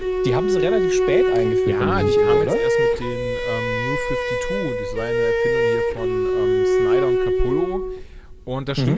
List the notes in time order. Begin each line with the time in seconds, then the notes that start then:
0.00 F#4
1.97 G#4
2.48 A#4
3.00 B4
4.95 A#4
5.97 F#4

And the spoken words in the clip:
die haben sie relativ spät eingeführt. Ja, die kamen jetzt erst mit den ähm, New 52. Das war eine Erfindung hier von ähm, Snyder und Capullo. Und da stimme mhm.